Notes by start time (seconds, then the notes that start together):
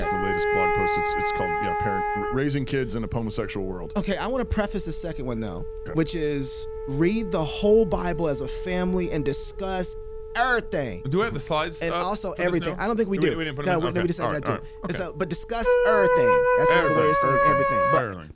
0.01 G#4
2.37 A4
15.63 B4
16.82 C#5